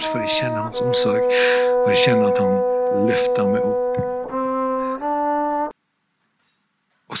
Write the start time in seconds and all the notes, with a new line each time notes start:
0.00 D#4
0.71 B3
4.30 C4
4.99 D4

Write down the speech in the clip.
så får jeg kjenne Hans omsorg. Får jeg kjenne at Han løfter meg opp. Og